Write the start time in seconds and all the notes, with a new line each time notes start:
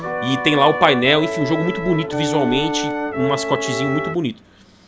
0.00 B3 F#4 B4 D5
1.04 C#4 E4 A4 E5
2.09 D4 F#5
3.12 A3 C#4 E5
3.63 G4